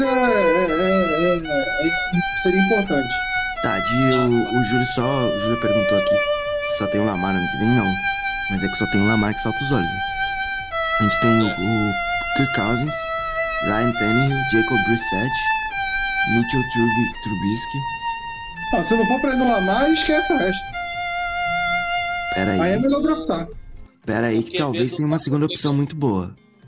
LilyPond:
\new Staff \with { instrumentName = "violin" } { \time 4/4 \tempo 4 = 84 b'4 e''4 fis''4 g''4 | fis''4 e''4 fis''4 d''4~ | d''2 g''2 | fis''4 g''2 e''4 |
f''2 e''4. f''8 | g''4 a''4 g''4 a''4 | ais''2 a''4 g''4~ | g''4 f''2. | }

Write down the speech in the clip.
é, é- é- é- é- seria importante. Tá, de Não, o, o Júlio só. O Júlio perguntou aqui se só tem o Lamar ano que vem, não. Mas é que só tem o Lamar que salta os olhos, né? A gente tem É. o, o Kirk Cousins, Ryan Tannehill, Jacob Brissett, Mitchell Trub- Trubisky. Não, se não for pra ir no Lamar, esquece o resto. Pera aí, Aí é melhor draftar. Pera aí que talvez tenha uma segunda opção muito boa.